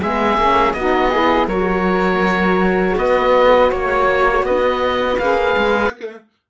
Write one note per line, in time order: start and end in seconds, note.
0.00 0.37 G#3
0.00 0.38 B3
0.00 0.74 G#4
0.00 0.73 E5
0.37 0.73 A#3
0.37 0.75 C#4
0.73 1.47 B3
0.73 1.12 D#4
0.73 1.09 F#4
0.73 1.47 D#5
1.09 1.49 E4
1.09 1.46 G#4
1.47 2.95 F#3
1.47 5.20 F#4
1.47 2.95 A#4
1.47 2.96 C#5
2.96 3.70 B3
2.96 3.71 B4
2.96 3.72 D#5
3.71 4.42 A#3
3.71 4.45 C#5
4.42 5.16 B3
4.42 5.90 B4
4.42 5.18 D#5
5.18 5.56 A#3
5.18 5.90 G#4
5.18 5.90 F5
5.56 5.90 G#3